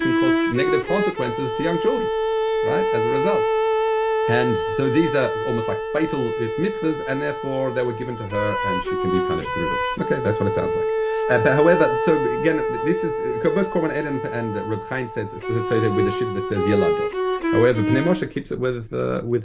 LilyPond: \new Staff \with { instrumentName = "violin" } { \time 4/4 \tempo 4 = 105 e'4 fis'8 gis'8 a'2~ | a'1~ | a'1~ | a'2~ a'8 b'4 fis'8~ |
fis'8 b'4 a'2~ a'8~ | a'1~ | a'2. fis'4~ | fis'4 gis'4 fis'8 e'8 dis'4 | }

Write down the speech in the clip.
can cause negative consequences to young children, right? As a result. And so these are almost like fatal mitzvahs, and therefore they were given to her, and she can be punished through them. Okay, that's what it sounds like. Uh, but however, so again, this is both Korban Eda and Reb Chaim said associated with the shit that says yeladot. However, Pnei Moshe keeps it with uh, with